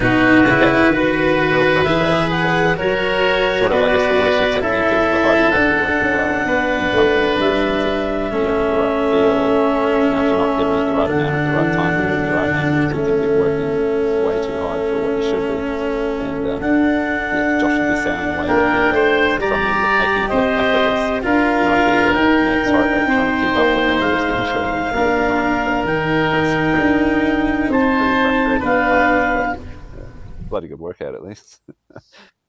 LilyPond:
<<
  \new Staff \with { instrumentName = "clarinet" } { \time 4/4 \tempo 4 = 65 b'2 e''8 fis''8 cis''4 | d''4 e''4 fis''2 | e''1 | fis''2 e''2~ |
e''2 fis''2 | g''4 ais''4 dis''4 f''4 | g''2 f''2 | g''2 a''4 f''4 | }
  \new Staff \with { instrumentName = "oboe" } { \time 4/4 fis'4 b'2 ais'4 | b'4 a'2 b'4~ | b'4 a'2.~ | a'1~ |
a'1 | ais'8 c''8 d''4 c''4 ais'4~ | ais'4 c''2 ais'4~ | ais'2 c''4 b'4 | }
  \new Staff \with { instrumentName = "cello" } { \time 4/4 dis'8 e'8 fis'4 gis'4 fis'4~ | fis'4 e'4 d'2~ | d'4 cis'2. | d'2 cis'2~ |
cis'2 d'2~ | d'4 g'2 f'4 | dis'2. d'4 | dis'2. d'4 | }
  \new Staff \with { instrumentName = "tuba" } { \time 4/4 b,8 cis8 dis4 e4 fis4 | b4 cis'4 d'8 cis'8 b8 a8 | g4 a2. | d8 e8 fis8 d8 a2~ |
a2 d'2 | ais8 a8 g4 c'4 d'4 | dis'8 d'8 c'8 ais8 gis4 ais4 | dis4 d'4 c'4 b4 | }
>>